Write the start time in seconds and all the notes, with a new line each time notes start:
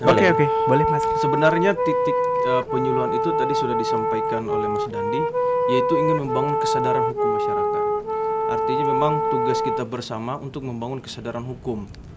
0.00 A4
1.74 B4
2.66 A4
4.43 G#4
4.90 A#4
5.31 B4
6.24 A4
7.12 G#4
8.03 A4